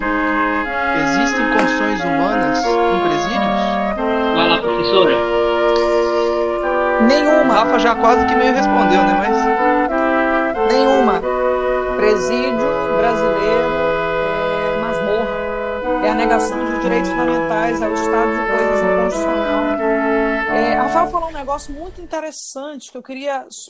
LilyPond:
<<
  \new Staff \with { instrumentName = "flute" } { \time 4/4 \tempo 4 = 91 c''4 f''4 gis''4 f''4~ | f''4 dis''2 d''4~ | d''2. e''4 | fis''4 g''4 fis''4 e''4 |
fis''4 dis''4. e''4.~ | e''1 | fis''4 gis''2 cis''4 | d''4 e''2 fis''4 | }
  \new Staff \with { instrumentName = "oboe" } { \time 4/4 gis'1 | cis''2 c''4 ais'4~ | ais'2 g'2 | a'4 b'4 a'4 g'4 |
c''4 b'2.~ | b'1~ | b'2. a'4~ | a'4 b'4 a'2 | }
  \new Staff \with { instrumentName = "clarinet" } { \time 4/4 dis'4 cis'4 dis'4 cis'8 dis'8 | f'4 ais4 c'4 f'4~ | f'2. e'8 d'8 | c'4 d'4 c'8 d'8 e'4 |
a'8 g'8 fis'2 gis'4~ | gis'1 | dis'4 e'2. | fis'4 e'8 d'8 cis'4 a4 | }
  \new Staff \with { instrumentName = "bassoon" } { \time 4/4 gis4 cis'4 c'4 cis'8 c'8 | ais8 gis8 g4 a4 ais4~ | ais2 b4 c'8 b8 | a4 g4 a8 b8 c'4 |
a4 b4 b,4 e4~ | e2. gis4 | b8 a8 gis8 fis8 e4 a4 | gis8 fis8 gis4 a4 d4 | }
>>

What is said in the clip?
Existem condições humanas em presídios? Vai lá, professora. Nenhuma. O Rafa já quase que meio respondeu, né? Mas. Nenhuma. Presídio brasileiro é masmorra. É a negação de direitos fundamentais, é o estado de coisas inconstitucional. É, Rafael falou um negócio muito interessante que eu queria,